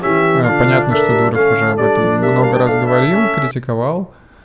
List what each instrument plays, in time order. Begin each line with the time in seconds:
0.00 tuba E3, trombone C#4, horn G4, trumpet E5
0.43 tuba D3, trombone D4, horn F4, trumpet F5
0.90 tuba A3, horn A#4, trumpet E5
1.09 tuba G3
1.32 tuba A3, trombone C#4, horn A4, trumpet F5
1.76 tuba G3, trombone D4, trumpet D5
1.99 tuba F3
2.18 tuba G3, horn A#4, trumpet E5
2.43 trumpet F5
2.53 trumpet G5
2.65 tuba A3, horn A4, trumpet F5
2.86 trumpet E5
3.09 trombone C#4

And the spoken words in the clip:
А, понятно, что Дуров уже об этом много раз говорил, критиковал